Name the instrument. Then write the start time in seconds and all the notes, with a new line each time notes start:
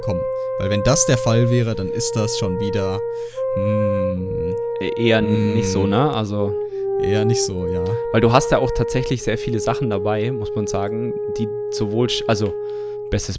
horn
0.00 C5
1.70 A#4
3.33 C5
4.16 A#4
6.26 G#4
6.68 G4
7.50 A#4
9.17 G#4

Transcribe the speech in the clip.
kommen? Weil wenn das der Fall wäre, dann ist das schon wieder, hm, e-, Eher hm, nicht so, ne? Also. Eher nicht so, ja. Weil du hast ja auch tatsächlich sehr viele Sachen dabei, muss man sagen, die sowohl, also Bestes